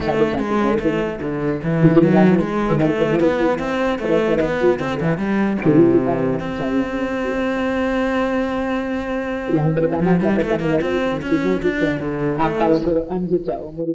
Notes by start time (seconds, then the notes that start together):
0.00 A3
0.38 G#3
0.79 A3
1.21 D3
1.63 E3
2.01 F#3
2.39 G#3
2.82 A3
3.20 B3
3.59 C4
3.98 A3
4.40 B3
4.79 C4
5.00 E3
5.17 G3
5.61 C3
6.39 C4
10.00 F3
10.20 G3
10.41 A3
10.59 A#3
10.81 C4
11.21 C#4
11.62 D4
12.00 D3
12.41 A3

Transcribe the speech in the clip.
satu-satu. Saya ingin bikin kamu benar-benar punya preferensi bahwa dulu kita memang jaya luar biasa. Yang pertama catatan saya Ibnu Sina sudah apal Quran sejak umur